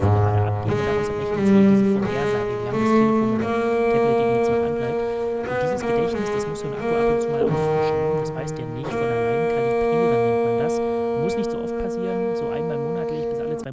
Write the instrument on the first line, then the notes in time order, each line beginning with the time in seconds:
double bass
0.00 G#2
0.68 G#3
1.36 G3
2.05 G#3
2.72 A3
3.41 A#3
5.46 B3
5.81 A#3
6.14 G#3
6.80 A#3
7.49 D#3
8.89 A#3